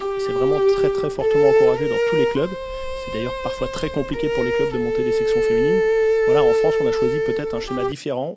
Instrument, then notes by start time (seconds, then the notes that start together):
viola
0.00 G4
1.20 A4
1.76 A#4
2.35 C5
4.13 A#4
4.71 A4
7.66 G4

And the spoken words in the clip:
Et c'est vraiment très, très fortement encouragé dans tous les clubs. C'est d'ailleurs parfois très compliqué pour les clubs de monter des sections féminines. Voilà, en France, on a choisi peut-être un schéma différent.